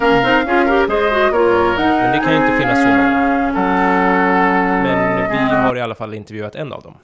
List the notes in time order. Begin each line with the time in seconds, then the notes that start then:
0.00 A#3 C#4 A#4 F5
0.22 C4 D#4
0.45 C#4 F4 G#4
0.65 G4 A#4
0.87 G#3 G#4 C5 D#5
1.10 F#4
1.31 A#3 F4 A#4 C#5
1.77 D#4 F#5
2.19 C4 G#4 G#5
2.63 C#4 F5
3.09 C#3
3.53 F#3 A4 F#5
4.86 D#5
5.29 G#3 C4 G#4
5.49 F#4